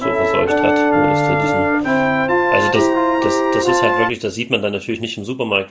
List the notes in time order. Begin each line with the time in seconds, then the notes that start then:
0.00 C#4 E4 A4 E5
0.46 D4 F#5
0.92 D3 F5
1.39 D4
1.82 C4 E4 C5 G5
2.27 F4 A5
2.73 E4 G4 A#5
2.95 F4
3.20 G4
3.62 F4 A5